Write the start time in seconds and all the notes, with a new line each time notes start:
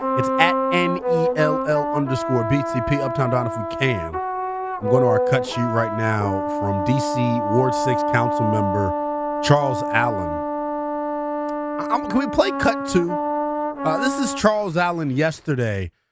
0.00 C4
1.01 B3
1.35 C4
1.72 D4
2.05 E4
4.12 F#4
4.81 B3
5.51 E4
6.22 D4
12.41 C#4
13.06 D4
13.74 C#4